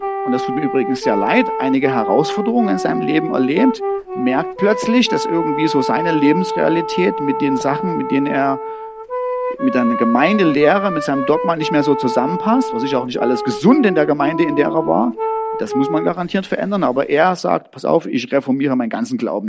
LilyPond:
\new Staff \with { instrumentName = "saxophone" } { \time 4/4 \tempo 4 = 119 g'2 a'4. g'8~ | g'4 fis'2 a'8 g'8 | fis'4 b'4 a'2~ | a'1~ |
a'2 b'4 cis''4~ | cis''4 d''4 cis''8 b'8 a'4~ | a'2 gis'4 fis'4 | e'2 a'4 gis'4 | }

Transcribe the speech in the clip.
und das tut mir übrigens sehr leid, einige Herausforderungen in seinem Leben erlebt, merkt plötzlich, dass irgendwie so seine Lebensrealität mit den Sachen, mit denen er mit einer Gemeindelehre, mit seinem Dogma nicht mehr so zusammenpasst, was ich auch nicht alles gesund in der Gemeinde, in der er war. Das muss man garantiert verändern, aber er sagt, pass auf, ich reformiere meinen ganzen Glauben